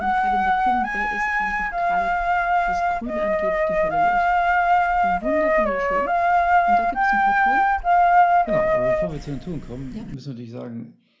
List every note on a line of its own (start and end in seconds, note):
0.00 0.84 F#5
0.84 1.71 G#5
1.71 3.01 F5
3.06 3.90 D#5
3.90 5.20 F5
5.21 5.65 D#5
5.65 6.07 C#5
6.07 6.93 F5
6.94 7.81 G5
7.83 8.45 F5
8.45 9.11 D#5